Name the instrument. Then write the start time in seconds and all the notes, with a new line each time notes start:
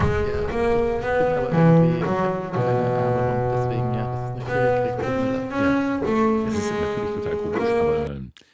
double bass
0.00 G#3
0.50 A#3
1.02 B3
1.52 E3
2.05 F#3
2.55 B2
4.48 B3
5.02 C4
5.51 C#4
6.05 A3
6.52 G#3
7.59 A#3